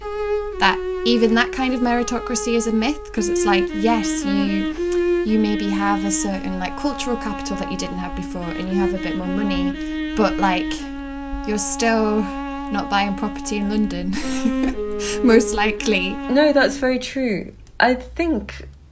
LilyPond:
\new Staff \with { instrumentName = "viola" } { \time 4/4 \tempo 4 = 114 gis'4 fis'2 gis'4~ | gis'2 f'4 dis'4 | cis'8 dis'8 f'4 dis'2 | cis'1 |
dis'8 f'8 dis'8 cis'4 dis'4.~ | dis'8 cis'2.~ cis'8~ | cis'2. c'4 | gis2 cis'2 | }